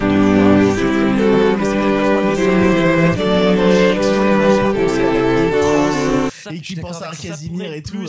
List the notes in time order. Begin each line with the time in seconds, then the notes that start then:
0.00 G2 B3 D4 G4
0.76 G3 C4 E4
1.17 F#4 A4
1.58 D4 G4 B4
2.36 F#3 E4 C5
2.78 E3
3.14 F#3 D4 A4 D5
3.56 C5
3.94 G3 G4 B4
4.72 C3 E4 A4
5.49 D3 D4 F#4
5.92 C4